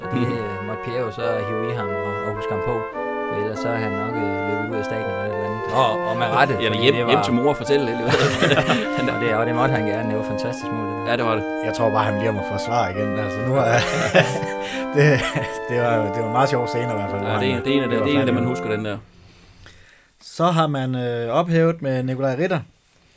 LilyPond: <<
  \new Staff \with { instrumentName = "trumpet" } { \time 4/4 \tempo 4 = 102 cis''2 d''4 e''4 | c''4 d''4 e''4 f''4 | g''4 a''4. g''8 f''4~ | f''4 g''4 dis''4 f''4 |
g''4 gis''2 g''4 | gis''4 g''8 f''8 dis''4 f''4 | g''2 a''4 f''4~ | f''2 e''4 f''4 | }
  \new Staff \with { instrumentName = "horn" } { \time 4/4 ais'2 b'2 | a'4 gis'4 a'2 | c''4. ais'8 c''4 d''4~ | d''2 c''4. ais'8~ |
ais'4 c''4 ais'2 | c''4 d''4 c''2 | b'4 c''8 ais'8 a'2~ | a'4 g'2 a'4 | }
  \new Staff \with { instrumentName = "trombone" } { \time 4/4 fis'2. e'4~ | e'4 d'4 e'4 d'4 | e'4 f'2.~ | f'4 d'4 g'4 f'4 |
dis'2 f'4 dis'4~ | dis'4 d'4 g'4 gis'4 | d'4 e'2 d'4~ | d'2 c'2 | }
  \new Staff \with { instrumentName = "tuba" } { \time 4/4 fis2 b8 a8 gis4 | a4 b4 c'4 d'4 | c'8 ais8 a8 g8 f4 ais4~ | ais4 b4 c'4 d'4 |
dis'4 c'4 d'4 dis'4 | c'4 b4 c'4 f4 | g4 c'4 cis'4 d'4~ | d'4 b4 c'4 f4 | }
>>